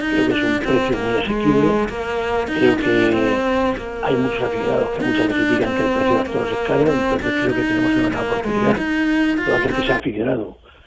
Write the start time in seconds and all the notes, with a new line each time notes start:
0.00 D#4
0.30 D4
0.64 C4
0.93 A#3
1.26 G#3
1.89 A#3
2.47 D#4
2.81 D4
3.12 C4
3.77 A#3
5.00 D#4
5.30 D4
5.64 C4
6.25 A#3
6.86 C4
7.22 D4
7.49 D#4
8.13 A#3
8.44 G#3
8.77 D#4
9.37 F4
9.71 C4
9.86 F4